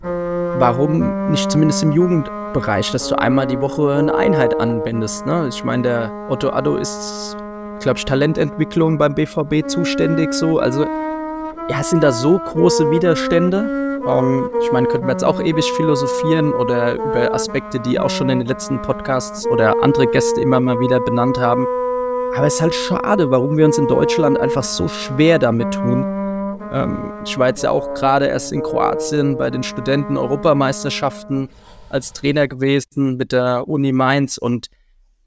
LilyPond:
\new Staff \with { instrumentName = "bassoon" } { \time 4/4 \tempo 4 = 61 f4 g4 gis4 cis4 | dis4 gis2.~ | gis4.~ gis16 cis'4 dis'4 e'16~ | e'8. ais8 c'8 cis'8 b8 ais8 fis8 b16~ |
b4~ b16 a8 gis8 fis8 gis4 ais16~ | ais4 b2. | ais4 gis4 g4 gis4 | cis4 dis4 gis2 | }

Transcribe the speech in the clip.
warum nicht zumindest im Jugendbereich, dass du einmal die Woche eine Einheit anwendest. Ne? Ich meine, der Otto Addo ist, glaube ich, Talententwicklung beim BVB zuständig so. Also, ja, es sind da so große Widerstände Ähm, ich meine, könnten wir jetzt auch ewig philosophieren oder über Aspekte, die auch schon in den letzten Podcasts oder andere Gäste immer mal wieder benannt haben. Aber es ist halt schade, warum wir uns in Deutschland einfach so schwer damit tun. Ähm, ich war jetzt ja auch gerade erst in Kroatien bei den Studenten-Europameisterschaften als Trainer gewesen mit der Uni Mainz und